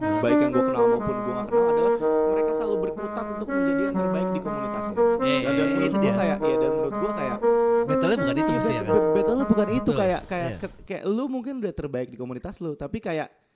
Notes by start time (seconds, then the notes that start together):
0.00 D#4
0.27 D4
0.51 C4
0.75 A#3
0.98 G#3
1.50 A#3
1.98 D#3
2.95 G#3
3.47 C#4
3.93 F#3
4.44 G#3
4.95 A#3
5.18 C4
5.42 C#4
5.91 G3
6.39 D#3
6.90 G#3
7.40 A#3
7.86 C4
8.16 C#4
8.35 D#4
8.86 D#3
9.38 G#3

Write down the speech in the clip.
baik yang gue kenal maupun gue nggak kenal adalah mereka selalu berkutat untuk menjadi yang terbaik di komunitasnya gitu. Iya, dan, dan iya, menurut gue kayak ya dan menurut gue kayak Battle-nya bukan itu Iya, mestinya bat- kan. ba- battle-nya bukan itu Betul. kayak kayak Iya. ke- kayak lu mungkin udah terbaik di komunitas lu, tapi kayak